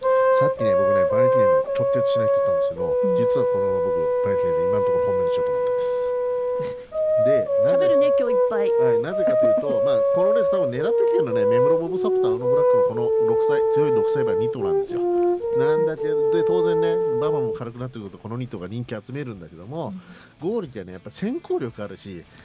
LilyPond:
\new Staff \with { instrumentName = "horn" } { \time 4/4 \tempo 4 = 109 c''4 cis''4 c''4 cis''4~ | cis''4 b'2.~ | b'1~ | b'8 dis''4 cis''4. b'8 ais'8~ |
ais'8 dis''4 cis''2 ais'8~ | ais'8 b'4 fis'4 b'4 a'8~ | a'2~ a'8 g'8 f'4 | ais'4 a'2. | }